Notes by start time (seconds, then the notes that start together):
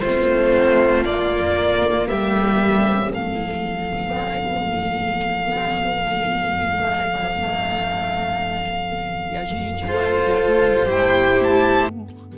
0.00 A3 C4 F4 C5
1.04 A#3 D5
2.08 G3 G4 E5
3.09 F3 C4 A4 F5
9.85 F4 A4 C5
10.85 E4 G4 G5
11.43 A5